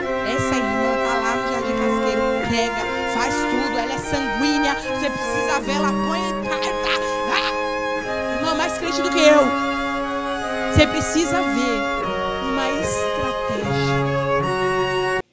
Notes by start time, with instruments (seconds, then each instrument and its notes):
0.00 double bass C4, cello G4, saxophone C5, violin E5
1.60 double bass A3, cello C4, violin F5
2.42 double bass A#3, cello F4, saxophone A#4
2.83 double bass C4
3.21 double bass D4
4.03 double bass D#4, cello D#4, violin G5
4.82 double bass C4, saxophone C5, violin G#5
5.22 double bass A#3
5.62 double bass G3, saxophone C#5, violin A#5
6.40 double bass G#3, saxophone C5, violin G#5
8.01 double bass C4, cello G#4, saxophone D#5
8.82 double bass C#4, saxophone C#5, violin F5
10.03 violin F#5
10.41 double bass C4, saxophone D#5
11.20 double bass C#4, saxophone C#5, violin F5
12.03 double bass F#3, cello A#4, violin D#5
12.80 double bass G#3, cello G#4, saxophone C5
13.62 double bass C#3, saxophone C#5, violin F5
14.06 violin C#5
14.40 double bass F#3, cello F#4, violin A#5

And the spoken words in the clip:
essa irmã está lá no Jardim Casqueiro, prega, faz tudo, ela é sanguínea, você precisa ver, ela põe. Ah! Irmã, mais crente do que eu. Você precisa ver uma estratégia.